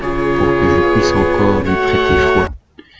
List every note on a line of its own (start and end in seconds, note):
0.00 0.83 C#3
0.00 1.65 F4
0.00 1.65 G#4
0.00 1.64 C#5
0.83 1.64 B3
1.64 2.46 A3
1.64 2.47 F#4
1.64 2.47 C#5
1.64 2.47 F#5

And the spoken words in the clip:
pour que je puisse encore lui prêter foi.